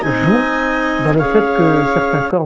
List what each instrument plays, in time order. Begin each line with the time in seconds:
0.00 bassoon C4, clarinet D#4 G#5, viola D#5
1.17 bassoon C#4, clarinet G#4 F5, viola C#5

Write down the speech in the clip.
joue dans le fait que certains corps